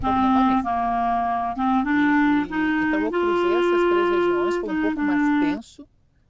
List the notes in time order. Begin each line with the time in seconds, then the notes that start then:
0.02 C4
0.63 A#3
1.56 C4
1.84 D4
2.49 D#4
3.10 F4
4.65 D#4
4.95 D4